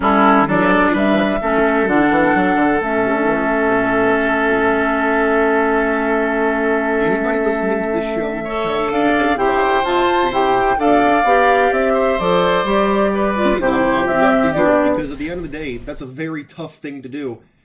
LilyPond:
<<
  \new Staff \with { instrumentName = "flute" } { \time 4/4 \tempo 4 = 128 a'4 d''4 e''2 | fis''2 e''2~ | e''1~ | e''1~ |
e''2. f''4 | g''4 a''4 g''4 f''4~ | f''4 e''4 d''2~ | d''4 c''4 e''4 d''4 | }
  \new Staff \with { instrumentName = "oboe" } { \time 4/4 e'4 a'4 b'4 a'4~ | a'1~ | a'1~ | a'1~ |
a'2 cis''4 d''4 | c''2. d''4~ | d''4. c''2~ c''8 | b'4 g'2. | }
  \new Staff \with { instrumentName = "clarinet" } { \time 4/4 cis'4 d'2 cis'4 | d'2 cis'2~ | cis'1~ | cis'1~ |
cis'2 a'2 | g'4 f'4 g'4 a'4 | g'2 a'4 g'4~ | g'8 f'8 e'4 c'4 d'4 | }
  \new Staff \with { instrumentName = "bassoon" } { \time 4/4 g4 fis4 g4 a4 | d8 e8 fis8 d8 a2~ | a1~ | a1~ |
a2. d'4 | e'4 f'4 e'4 d'4 | b4 c'4 f4 g4~ | g4 c4 c'4 b4 | }
>>